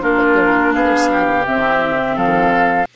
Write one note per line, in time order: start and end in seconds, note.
0.00 0.73 A#3
0.00 1.43 D4
0.00 0.73 F4
0.00 0.73 A#4
0.73 1.46 B3
0.73 1.10 G#4
0.73 1.44 F5
1.12 2.15 G4
1.45 2.86 C4
1.45 2.16 C4
1.45 2.17 E5
2.15 2.86 F3
2.15 2.86 A4
2.15 2.86 F5